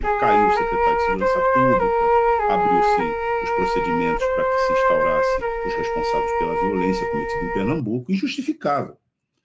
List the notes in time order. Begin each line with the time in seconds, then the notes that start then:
0.03 G#4
0.56 A#4
1.20 C5
1.79 A#4
2.39 G#4
2.99 A#4
4.20 C5
5.40 A#4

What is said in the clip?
Né? Caiu o secretário de Segurança Pública, abriu-se os procedimentos para que se instaurasse os responsáveis pela violência cometida em Pernambuco, injustificável.